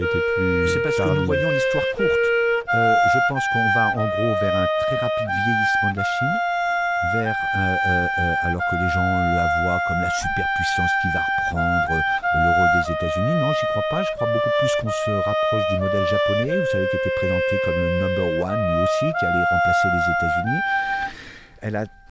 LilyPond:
\new Staff \with { instrumentName = "clarinet" } { \time 4/4 \tempo 4 = 91 ais'2 c''4 ais'4 | f''4 g''4 dis''2 | g''4 f''2 g''4~ | g''4 f''2~ f''8 g''8~ |
g''4. f''8 g''8 f''4 dis''8~ | dis''4. d''4 dis''4. | d''4 c''2. | dis''4 f''2 g''4 | }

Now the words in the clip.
été plus. C'est parce que nous voyons l'histoire courte. Euh, je pense qu'on va en gros vers un très rapide vieillissement de la Chine vers euh, euh, euh, alors que les gens la voient comme la superpuissance qui va reprendre le rôle des États-Unis. Non, j'y crois pas. Je crois beaucoup plus qu'on se rapproche du modèle japonais, vous savez, qui était présenté comme le number one lui aussi, qui allait remplacer les États-Unis. Elle a